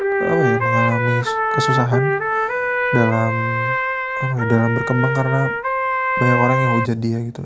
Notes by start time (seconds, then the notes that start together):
0.00 G4
0.60 C5
0.90 B4
1.25 A4
1.91 G4
2.20 A4
2.49 B4
3.11 C5
4.38 A#4
5.63 C5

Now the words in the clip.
apa ya mengalami kesusahan dalam apa ya dalam berkembang karena banyak orang yang hujat dia gitu.